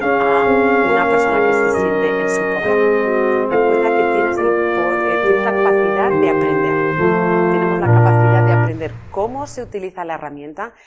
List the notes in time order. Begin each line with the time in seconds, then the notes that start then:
0.00 C#4 G#4 F5
0.45 C4
0.86 A#3 A#4
1.31 G#3
1.73 F#3 D#5
2.61 G#3 C4 G#4
3.04 F#4
3.49 A3 F4 F5
4.36 A#3 D5
5.22 G3 G4
6.09 D#3 C5
6.96 F3 A3 F4
7.84 A#2 D4 A#4